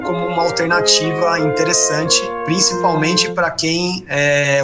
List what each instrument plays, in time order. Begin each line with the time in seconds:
0.00 tuba C#4, trombone F4, horn G#4, trumpet F5
0.37 trombone G4, horn A#4
0.67 tuba G#3, trombone G#4, horn C5, trumpet D#5
1.03 trombone F#4
1.35 tuba A3, trombone F4, trumpet F5
1.71 trumpet D#5
2.04 tuba A#3, trumpet C#5
2.38 horn A#4
2.69 tuba F3, trumpet C5
3.06 horn A4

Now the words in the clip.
como uma alternativa interessante, principalmente para quem é,